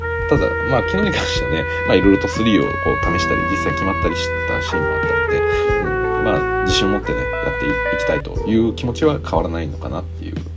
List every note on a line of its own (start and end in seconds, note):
0.00 1.16 A#4
1.16 2.33 B4
2.33 4.09 C#5
4.09 4.67 B4
4.72 5.28 A#4
5.28 5.83 G#4
5.83 7.01 F#4
7.05 8.20 B4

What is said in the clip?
ただ、まあ、昨日に関してはね、まあ、いろいろと3をこう試したり実際決まったりしたシーンもあったんで、うん、まあ自信を持ってねやっていきたいという気持ちは変わらないのかなっていう